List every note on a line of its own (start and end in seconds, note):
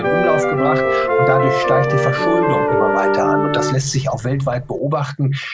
0.00 0.57 B3
0.00 1.06 G4
0.00 0.55 D5
0.00 0.42 G5
0.42 0.55 F5
0.56 0.83 C4
0.56 1.87 C5
0.56 1.08 E5
0.84 1.08 A#3
1.06 1.62 A3
1.06 1.86 F4
1.06 1.35 F5
1.38 1.62 E5
1.62 2.17 A#3
1.62 2.42 D5
1.87 2.15 G4
1.87 2.14 A#4
2.15 2.68 F#3
2.15 3.76 D4
2.15 2.95 A4
2.42 2.67 C5
2.67 3.22 G3
2.67 3.21 A#4
2.95 3.49 G4
3.22 3.76 D3
3.22 3.78 A4
3.49 3.76 F#4